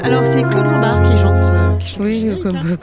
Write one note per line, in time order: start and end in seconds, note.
0.00 0.91 C3
0.00 0.46 A#3
0.00 0.90 E4
0.00 0.42 G4
0.42 1.81 G#3
0.42 1.76 F4
0.90 1.80 F2
0.90 1.79 C4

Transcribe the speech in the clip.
Alors c'est Claude Lombard qui chante, euh, qui chante Oui, comme, hein.